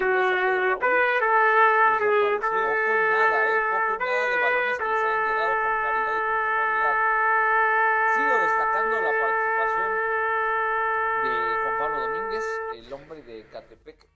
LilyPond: \new Staff \with { instrumentName = "trumpet" } { \time 4/4 \tempo 4 = 150 fis'2 b'4 a'4~ | a'4 gis'4 a'2~ | a'2 b'2 | a'1~ |
a'1~ | a'1~ | a'1~ | a'1 | }